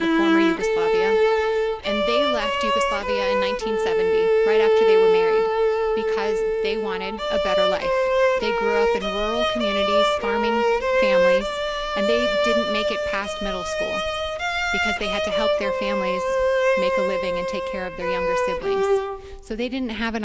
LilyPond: \new Staff \with { instrumentName = "violin" } { \time 4/4 \tempo 4 = 100 e'4 a'2 d''4 | cis''4 b'4 a'2~ | a'1 | d''4 c''4 ais'4 dis''4 |
d''4 ais'4 c''4 d''4~ | d''2 dis''2 | f''4 dis''8 d''8 c''2~ | c''2 b'4 g'4 | }